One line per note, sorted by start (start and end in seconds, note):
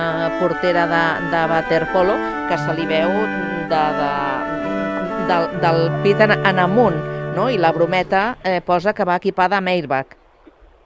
0.00 0.50 C#4
0.00 0.48 E4
0.00 1.37 A4
0.00 0.49 E5
0.49 0.95 D4
0.49 1.15 D4
0.49 0.72 F#5
0.73 0.96 G5
0.95 1.38 F#3
0.95 1.40 A5
1.15 1.38 C#4
1.38 1.61 A3
1.38 1.62 D4
1.38 1.86 B4
1.38 2.31 G5
1.62 1.85 B3
1.85 2.08 C4
1.85 2.32 E4
1.85 2.77 A4
2.09 2.32 A3
2.31 3.68 D4
2.31 2.54 D4
2.31 2.77 F#5
2.54 2.76 D3
2.76 4.12 G3
2.76 3.68 B4
2.76 3.69 G5
3.68 4.14 C#4
3.68 4.60 A4
3.68 4.15 E5
4.12 4.58 F#3
4.12 5.05 D4
4.12 4.37 D5
4.37 5.27 E5
4.61 5.07 G3
4.61 5.08 B4
5.05 5.54 A3
5.05 5.50 C#4
5.05 5.53 A4
5.27 8.01 D5
5.50 8.06 D3
5.50 8.01 A3
5.50 8.04 F#4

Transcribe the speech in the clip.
portera de, de waterpolo que se li veu de, de, del, del pit en, en amunt, no? i la brometa eh, posa que va equipada amb airbag.